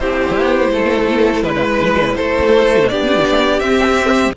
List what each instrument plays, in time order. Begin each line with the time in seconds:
0.00 cello C4, viola E4, violin G4 C5
0.36 cello B3
0.72 cello A3, violin A4
1.42 cello G#3, violin B4
2.16 cello A3, violin A4 C5
2.88 cello B3, viola D4, violin G4 D5
3.59 viola C4, cello C4, violin E5